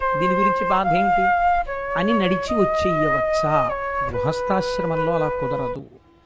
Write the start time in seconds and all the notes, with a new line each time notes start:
0.00 C5
0.83 F5
1.66 C#5
2.47 D#5
3.69 C#5
4.12 B4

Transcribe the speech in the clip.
దీని గురించి బాధ ఏమిటి? అని నడిచి వచ్చేయవచ్చా? గృహస్థాశ్రమంలో అలా కుదరదు.